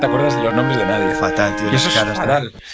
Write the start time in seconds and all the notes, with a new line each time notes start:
0.00 D4 F4 A#4 G#5
0.47 D#4 G5
0.95 D#3
1.42 G#3 C5 G#5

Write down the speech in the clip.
te acuerdas de los nombres de nadie. Fatal, tío. Y eso es fatal.